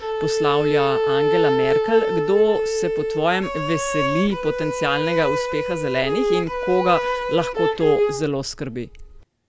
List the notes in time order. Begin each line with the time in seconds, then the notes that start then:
0.00 A4
3.42 C#5
4.31 B4
6.03 G#4
6.47 B4
7.54 A4
7.80 G#4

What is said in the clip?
poslavlja Angela Merkel. Kdo se po tvojem veseli potencialnega uspeha zelenih in koga lahko to zelo skrbi?